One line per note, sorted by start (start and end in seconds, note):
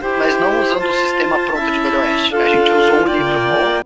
0.00 0.77 E4
0.00 0.78 G4
0.00 1.54 C5
0.00 0.78 G5
0.77 1.54 F4
0.77 1.55 F4
0.77 2.31 A5
1.54 2.29 C#4
1.54 2.32 E4
1.54 2.30 E5
2.29 3.06 D4
2.29 3.82 F4
2.29 3.06 A4
2.29 3.07 F5
3.06 3.82 A#3
3.06 3.82 D5
3.06 3.82 G5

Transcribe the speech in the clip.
mas não usando o sistema pronto de Velho Oeste. A gente usou um livro Uhum. bom-